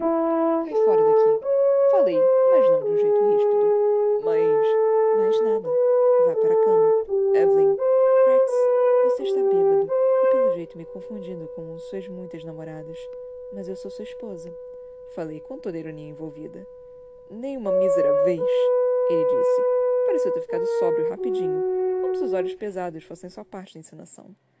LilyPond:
\new Staff \with { instrumentName = "horn" } { \time 4/4 \tempo 4 = 85 e'4 a'4 cis''4 c''4 | gis'2 a'2 | b'4 a'4 g'4 c''4 | b'4 g'4 c''4 b'4~ |
b'1~ | b'1~ | b'4 cis''4 b'2~ | b'4 ais'4 fis'2 | }